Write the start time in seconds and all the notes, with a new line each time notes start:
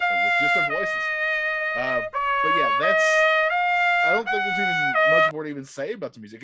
0.00 F5
0.69 D#5
2.13 C#5
2.81 D#5
3.50 F5
4.25 F#5
4.94 D#5